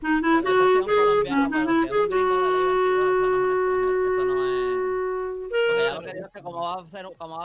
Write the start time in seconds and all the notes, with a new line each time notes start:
0.02 D#4
0.21 E4
0.42 F#4
0.84 G#4
1.27 C#4
1.48 D#4
1.65 E4
1.88 G#4
2.08 F#4
5.50 A#4